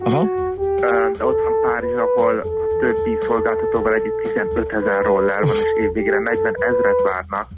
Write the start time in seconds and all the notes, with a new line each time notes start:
0.00 F#4
0.57 G4
1.19 A4
1.79 B4
2.41 A4
4.78 B4
5.36 A4
5.95 G4
6.26 A4
6.55 B4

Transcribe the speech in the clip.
Aha. De ott van Párizs, ahol a többi szolgáltatóval együtt 15 ezer roller van, és évvégre 40 ezret várnak.